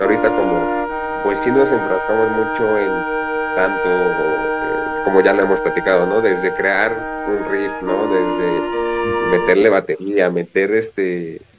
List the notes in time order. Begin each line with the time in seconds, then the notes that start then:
0.00 D4 F4 A#4 F5
0.87 D#4 G5
2.63 D#3
6.94 D#4
7.38 G#5
7.84 D4 F4 A#5
8.71 A#3 D5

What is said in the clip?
Ahorita como pues sí nos enfrascamos mucho en tanto eh, como ya lo hemos platicado, ¿no? Desde crear un riff, ¿no? Desde meterle batería, meter este